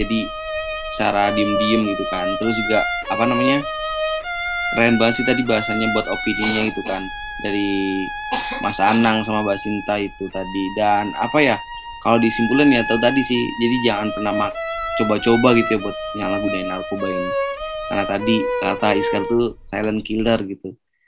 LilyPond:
\new Staff \with { instrumentName = "violin" } { \time 4/4 \tempo 4 = 99 dis''2 d''4 dis''4 | f''4 cis''4 dis''4 f''4 | fis''4 f''4 fis''4 gis''4~ | gis''1~ |
gis''4 ais''2. | gis''2 ais''4 dis''4 | e''4 fis''8 e''8 dis''2 | cis''4 dis''4 b'4 ais'4 | }